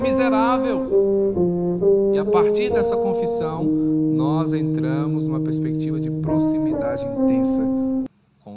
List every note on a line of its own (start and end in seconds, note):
0.00 0.89 C4
0.89 1.34 G3
1.35 1.80 F3
1.81 2.24 G3
2.24 2.69 G#3
2.70 3.57 A#3
3.57 6.25 D#3
6.27 6.72 D#4
6.72 7.16 C#4
7.16 8.05 C4